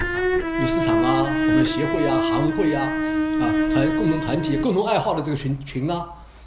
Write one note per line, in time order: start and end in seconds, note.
0.00 0.40 F#4
0.41 1.24 E4
1.24 1.65 D#4
1.67 2.48 E4
2.48 4.65 D#4